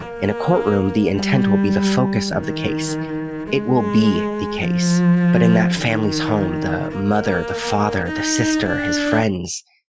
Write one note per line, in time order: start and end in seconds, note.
0.00 1.13 A#3
1.15 2.30 G3
2.31 3.46 D#3
3.46 4.60 G#3
4.60 5.75 F3
5.77 6.91 D#3
6.91 8.06 A#3
8.06 8.64 D#4
8.66 9.23 D4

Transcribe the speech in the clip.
In a courtroom, the intent will be the focus of the case. It will be the case. But in that family's home, the mother, the father, the sister, his friends,